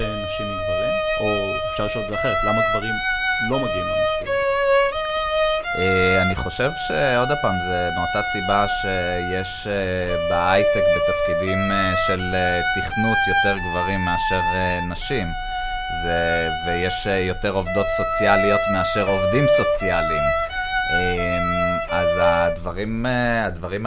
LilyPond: \new Staff \with { instrumentName = "violin" } { \time 4/4 \tempo 4 = 85 dis''2. e''4 | fis''4 dis''4 cis''4 dis''4 | f''4 fis''2.~ | fis''2~ fis''16 d''4.~ d''16~ |
d''16 e''4 fis''4 g''4 a''8.~ | a''4~ a''16 fis''2~ fis''8.~ | fis''4 e''2 d''4 | e''4 fis''4 e''4 d''4 | }